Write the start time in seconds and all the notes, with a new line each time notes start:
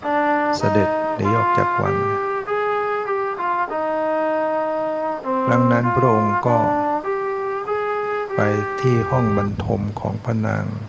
0.03 D4
0.60 D#4
1.24 F4
1.84 G4
2.46 G#4
3.06 G4
3.37 F4
3.69 D#4
5.23 C4
5.82 F4
6.44 D4
7.03 G4
7.66 G#4
8.28 G4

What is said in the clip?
เสด็จหนีออกจากวังครั้งนั้นพระองค์ก็ไปที่ห้องบรรทมของพระนาง